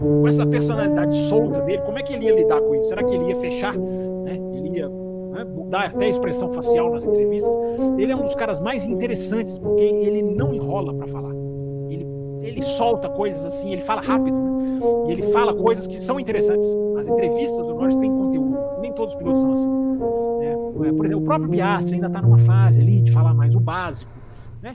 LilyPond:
\new Staff \with { instrumentName = "tuba" } { \time 4/4 \tempo 4 = 81 d4 d'4 cis'4 a4 | b4 fis2. | b4 ais8 gis8 ais8 c'8 cis'4 | fis4 gis4 cis2~ |
cis4 cis'2 c'4 | ais8 gis8 fis4 gis4 ais4 | c'4 cis'4 c'4 ais4 | dis4 f4 ais,2 | }